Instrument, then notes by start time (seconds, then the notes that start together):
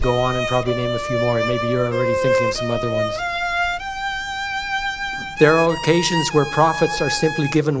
violin
0.02 D#5
0.65 D5
1.91 C5
2.54 D#5
3.18 F5
3.79 G5
5.36 G#5
5.69 A#5
6.30 G#5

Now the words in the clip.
go on and probably name a few more. Maybe you're already thinking of some other ones. There are occasions where prophets are simply given